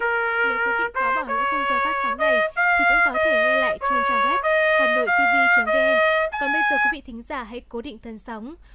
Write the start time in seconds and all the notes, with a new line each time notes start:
0.00 A#4
0.94 C5
1.27 C#5
2.18 D#5
2.56 F5
3.13 D#5
3.80 C#5
4.42 D#5
5.06 F5
5.66 D#5
6.31 G#5